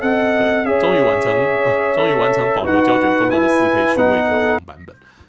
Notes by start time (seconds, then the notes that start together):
0.00 C4 A4 D#5 F#5
0.63 C#4 G#4 C#5 E5
1.97 A4
2.61 D#4 F#4 B4 F#5
3.30 E4 G#5
3.96 B3 D#4 F#5
4.28 A4